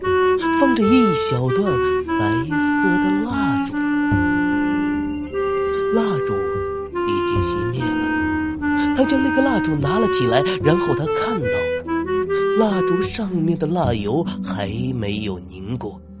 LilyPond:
\new Staff \with { instrumentName = "clarinet" } { \time 4/4 \tempo 4 = 147 fis'4 e'4 a'4. g'8 | fis'4 e'4 d'2 | cis'4 d'2.~ | d'4 g'2.~ |
g'4 f'2 dis'4~ | dis'4 d'4 dis'2 | fis'2 f'4 a'4 | b'4 e'8 fis'8 g'4 fis'4 | }